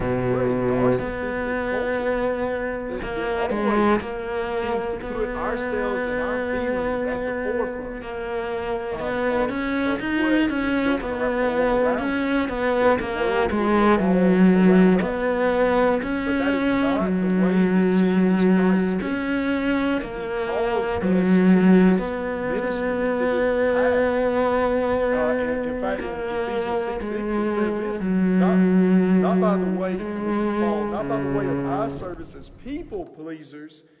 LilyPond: \new Staff \with { instrumentName = "cello" } { \time 4/4 \tempo 4 = 60 b,4 b2 ais8 gis8 | ais4 b2. | ais4 b8 cis'8 dis'8 cis'8 b4 | cis'8 b8 ais8 gis8 fis4 b4 |
cis'4 fis2 cis'4 | ais4 fis4 b2~ | b2 ais4 gis4 | fis2 gis4 cis4 | }